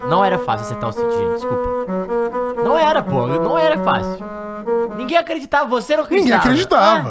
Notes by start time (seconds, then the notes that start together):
0.00 B3
0.47 G#3
0.95 A#3
1.39 B3
1.86 F#3
2.07 A#3
2.31 B3
2.55 A#3
2.81 G#3
3.05 F#3
3.25 E3
3.73 F#3
4.18 G#3
4.64 A#3
4.87 G#3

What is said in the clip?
Não era fácil acertar o City, gente, desculpa. Não era, pô. Não era fácil. Ninguém acreditava, você não Ninguém acreditava.